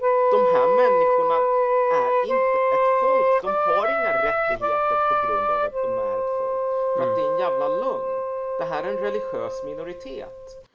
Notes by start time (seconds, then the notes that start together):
0.00 B4
2.27 C5
3.43 D5
3.82 E5
4.59 D5
5.69 C5